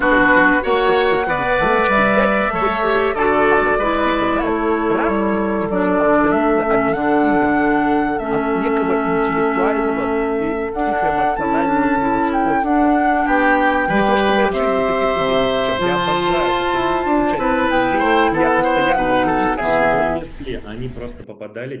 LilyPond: <<
  \new Staff \with { instrumentName = "flute" } { \time 4/4 \tempo 4 = 95 b'4 fis''2 e''4~ | e''4 d''2 cis''4~ | cis''4 d''4 e''4 fis''4~ | fis''4 e''2.~ |
e''4 fis''4 a''4. g''8 | fis''4 g''2 e''4~ | e''4 a''2. | g''4 fis''2 e''4 | }
  \new Staff \with { instrumentName = "oboe" } { \time 4/4 fis'4 cis''4 d''2 | cis''4 a'4 b'4 a'4~ | a'1~ | a'1~ |
a'1~ | a'4 g'4 b'4 c''4~ | c''2.~ c''8 b'8~ | b'8 c''8 a'8 c''8 b'8 a'8 gis'4 | }
  \new Staff \with { instrumentName = "clarinet" } { \time 4/4 d'4 fis'4 b'2 | a'8 g'8 fis'4 e'2~ | e'4 d'4. cis'8 d'4~ | d'4 cis'2.~ |
cis'4 d'4 e'8 d'8 e'4 | d'2 g'2~ | g'4 f'2~ f'8 e'8~ | e'2 dis'4 b4 | }
  \new Staff \with { instrumentName = "bassoon" } { \time 4/4 b4 ais4 b8 a8 g4 | a4 d4 gis4 a4 | g4 fis8 d8 a4 d4~ | d4 a2.~ |
a4 d'4 cis'2 | d'4 b4 g4 c'4 | c4 f4 f'8 e'8 d'8 c'8 | b8 a8 b4 b,4 e4 | }
>>